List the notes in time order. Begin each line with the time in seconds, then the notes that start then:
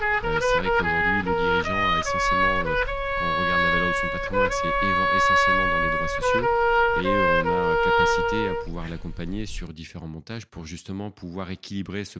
0.00 G#4
0.23 A#4
0.40 B4
0.63 A#4
0.82 G#4
1.25 A#4
1.64 D#5
2.04 C#5
2.64 B4
2.87 C#5
4.32 B4
4.49 C#5
6.21 B4
6.41 A#4
7.04 C5
7.44 A#4